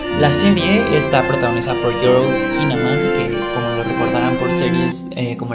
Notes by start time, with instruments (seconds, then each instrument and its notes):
0.00 cello D4, viola F4, violin D5 A#5
0.55 cello E4, viola G4, violin C5 G5
1.09 cello F4, viola F4, violin A5
1.65 cello A#3, violin D5 A#5
2.19 cello C4, viola E4, violin C5 G5
2.49 violin A#4
2.72 cello D4, viola F4, violin A4 F5
3.02 cello C4
3.31 cello A#3, violin D5 G5
3.83 cello C4, viola E4, violin C5
4.39 cello F3, viola F4, violin A5
4.66 viola E4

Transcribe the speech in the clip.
La serie está protagonizada por Joe Kinnaman, que como lo recordarán por series eh, como